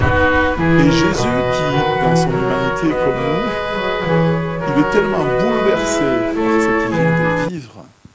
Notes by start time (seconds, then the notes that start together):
0.00 B3 D#4 F#4 B4
0.57 E3 E4 G#4
0.85 A#4 C#5
1.13 B2 F#4 B4 D#5
1.70 D#3 F#5
2.02 E3
2.29 F#3 A#4 C#5
2.88 B3 B4 D#5
3.15 A#3
3.45 G#3 G#4
3.74 F#3
4.05 E3 C#5
4.59 F#3 F#4 A#4
5.19 B3 B4 D#5
5.48 A3
5.75 G#3 E4 E5
6.35 A3 A4 C#5
6.90 E3 G#4 B4
7.20 D4